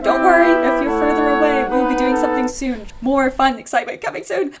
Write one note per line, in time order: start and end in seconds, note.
0.00 0.41 C4
0.00 1.65 E4
0.00 0.86 G4
0.00 0.83 E5
0.41 0.83 B3
0.84 1.67 A3
0.84 1.70 C#5
0.84 2.52 F#5
1.65 2.51 B3
1.65 2.49 D#4
1.65 2.10 B4
2.10 2.52 A4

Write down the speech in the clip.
Don't worry if you're further away, we will be doing something soon. More fun, excitement coming soon.